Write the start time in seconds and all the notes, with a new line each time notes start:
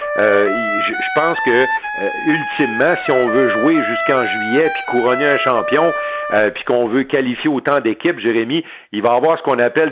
0.00 D5
0.44 E5
0.92 F#5
1.34 A5
1.82 G#5
2.85 F#5
3.04 E5
3.26 D5
3.73 E5
4.15 F#5
4.63 G5
4.85 F#5
5.07 E5
5.54 D5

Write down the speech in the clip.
je, je pense que ultimement, si on veut jouer jusqu'en juillet, puis couronner un champion, euh, puis qu'on veut qualifier autant d'équipes, Jérémy, il va y avoir ce qu'on appelle